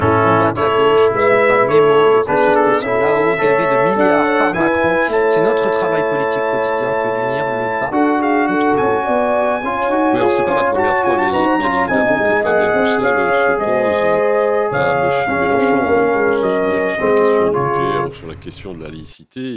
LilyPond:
<<
  \new Staff \with { instrumentName = "trumpet" } { \time 4/4 \tempo 4 = 106 a'4 cis''4 e''4 cis''4 | b'8 a'8 e''2 fis''4 | gis''4 a''2.~ | a''2 fis''8 f''8 fis''8 gis''8~ |
gis''2. a''8 gis''16 a''16 | ais''4 gis''4 fis''4 f''4 | dis''2 f''2~ | f''4 dis''2 cis''4 | }
  \new Staff \with { instrumentName = "horn" } { \time 4/4 e'4 a'4 b'4 a'4 | gis'4 a'4 cis''4 d''8 cis''8 | b'4 cis''2.~ | cis''2 a'8 gis'8 a'4 |
d''4 cis''2. | b'16 c''16 cis''8 dis''2 cis''4 | c''2 cis''4 gis'4 | ais'2 gis'2 | }
  \new Staff \with { instrumentName = "trombone" } { \time 4/4 cis'4 e'2. | d'4 e'4 a'2 | e'1~ | e'2 fis'2~ |
fis'4 f'8 fis'8 gis'8 f'8 fis'4~ | fis'8 f'8 dis'4 gis'2~ | gis'2. cis'4~ | cis'2 c'4 f'4 | }
  \new Staff \with { instrumentName = "tuba" } { \time 4/4 a,4 a4 gis4 a4 | b4 cis'4 a4 d'4 | e'4 a2.~ | a2 d'4. cis'8 |
b4 cis'8 dis'8 f'8 cis'8 fis'8 f'8 | dis'8 cis'8 c'8 gis8 ais8 c'8 cis'4 | gis2 cis4 cis'8 c'8 | ais8 gis8 fis4 gis4 cis4 | }
>>